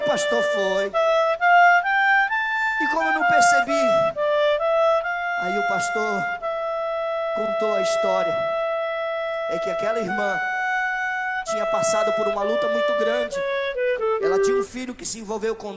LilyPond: \new Staff \with { instrumentName = "clarinet" } { \time 4/4 \tempo 4 = 131 d''2 e''4 f''4 | g''4 a''4. g''8 f''4 | e''4 d''4 e''4 f''4~ | f''2 e''2~ |
e''1~ | e''2 fis''2~ | fis''4 e''2 d''4~ | d''4 cis''4 b'8 a'8 g'4 | }